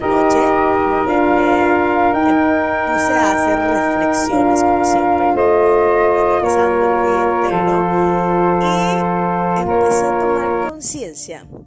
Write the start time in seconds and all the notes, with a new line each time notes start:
0.00 D#4 G4 A#4 D#5
1.07 D4 F4 F5
2.12 D#4 G5
4.29 D4 F4 F5
5.34 A3 C5 D#5
6.40 A#3 A#4 C#5
7.50 F3 A4 C5
9.64 A#3 A#4 C#5